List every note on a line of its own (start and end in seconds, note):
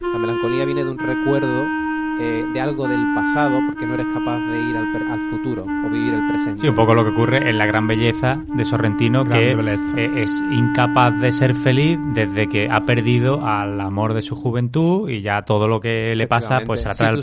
0.01 0.94 F4
0.94 2.81 D#4
2.81 3.73 D4
3.73 5.60 D#4
5.63 6.56 D4
6.56 8.43 D#4
8.45 14.53 D4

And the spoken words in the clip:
La melancolía viene de un recuerdo eh, de algo del pasado porque no eres capaz de ir al, pre- al futuro o vivir el presente. Sí, un poco lo que ocurre en La Gran Belleza de Sorrentino, Grande que eh, es incapaz de ser feliz desde que ha perdido al amor de su juventud y ya todo lo que le pasa pues se la si trae al tú